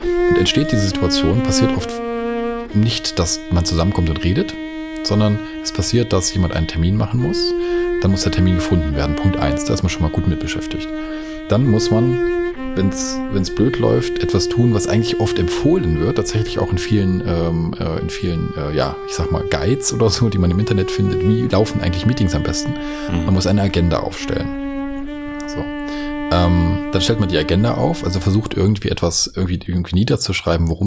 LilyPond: \new Staff \with { instrumentName = "viola" } { \time 4/4 \tempo 4 = 67 f'8 dis'8 cis'8 c'8 ais4 dis'4~ | dis'1 | f'4 dis'4 d'4 dis'4~ | dis'4 f'4 c'4 f'4~ |
f'1 | g'2. fis'4 | d'2. cis'4 | d'1 | }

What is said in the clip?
Und entsteht diese Situation, passiert oft nicht, dass man zusammenkommt und redet, sondern es passiert, dass jemand einen Termin machen muss. Dann muss der Termin gefunden werden. Punkt eins. Da ist man schon mal gut mit beschäftigt. Dann muss man wenn es blöd läuft, etwas tun, was eigentlich oft empfohlen wird, tatsächlich auch in vielen, ähm, äh, in vielen, äh, ja, ich sag mal, Guides oder so, die man im Internet findet, wie laufen eigentlich Meetings am besten. Mhm. Man muss eine Agenda aufstellen. So. Ähm, dann stellt man die Agenda auf, also versucht irgendwie etwas irgendwie, irgendwie niederzuschreiben, worum